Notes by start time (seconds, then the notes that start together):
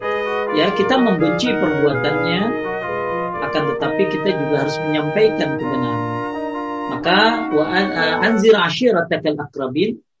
0.00 G#3 G#4 B4 D#5
0.25 F#4
0.47 F4 D5
0.73 A#4
0.94 F#3 F#4 D#5
1.19 F3 G#4 D5 F5
1.40 D#3 A#4 D#5 F#5
1.67 D#4 C#5
1.89 B2 G#4 B4 F5
2.15 D4
2.37 D#4 A#4 D#5
2.62 F#3 F#4
2.82 G#3 F4 B4
3.09 F3
3.32 A#3 A#4 D5
3.79 D#3 D#4 D#5
4.28 G5
5.24 D#4
5.58 D4 F4 A#5
6.33 D#4
6.53 F4
7.02 D#4 F#4 D#5
7.25 F5
7.48 B4 F#5
7.74 C#5
7.96 B3 A4 D#5
8.19 C#5